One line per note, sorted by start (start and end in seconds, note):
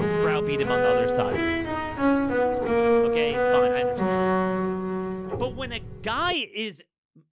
0.00 0.65 G#3
0.65 1.32 B3
1.35 1.64 E4
1.64 1.97 D#4
1.97 2.29 C#4
2.29 2.62 B3
2.66 3.32 A#3
3.32 3.98 B3
3.98 5.31 F#3